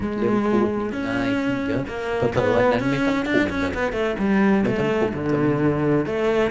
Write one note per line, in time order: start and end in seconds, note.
0.01 0.92 G#3
0.92 1.85 C#4
1.88 2.34 A#3
2.35 2.79 B3
2.79 3.25 C#4
3.25 3.49 D4
3.49 3.72 C#4
3.74 3.92 B3
3.92 4.15 A3
4.18 4.65 G3
4.66 5.12 A3
5.13 6.05 D3
6.05 6.50 A3